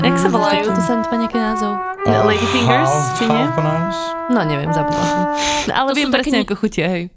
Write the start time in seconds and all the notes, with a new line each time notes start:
0.00 C#4
0.35 D4
0.66 E4
1.32 F#4
1.98 G4
2.68 F#4
3.32 E4
4.66 D4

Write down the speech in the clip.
Jak sa volajú? To sa to nejaký názov. Uh, Lady Fingers, half, či nie? Half? No neviem, zabudla som. Ale to viem presne, ako chutia, hej.